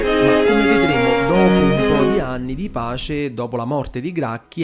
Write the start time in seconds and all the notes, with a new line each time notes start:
0.00 C4 D#4 G#4 D#5
0.44 C#4 F5
0.89 A#3 A#4
1.33 F#3 D#5
1.74 G#3 C4 G#4
1.98 F#4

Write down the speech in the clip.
ma come vedremo dopo un po' di anni di pace, dopo la morte di Gracchi,